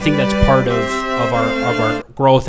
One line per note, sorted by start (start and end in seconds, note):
0.00 0.65 G3
0.00 1.32 G4
0.00 0.65 B4
0.00 0.68 D5
0.68 1.32 C4
0.68 2.02 C5
0.68 1.32 E5
1.32 1.99 A3
1.32 1.66 C4
1.32 2.00 F5
1.68 2.02 D4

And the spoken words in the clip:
think that's part of of our of our growth